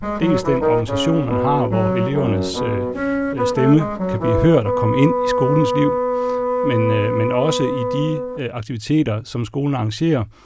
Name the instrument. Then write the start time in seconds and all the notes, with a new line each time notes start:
bassoon
0.02 G#3
0.20 F#3
0.43 E3
0.60 D#3
0.86 C#3
1.26 B2
1.70 F#3
2.11 F#2
2.52 B2
2.94 C#4
3.37 B3
3.55 A3
3.77 G#3
3.98 F#3
4.18 E3
4.63 B3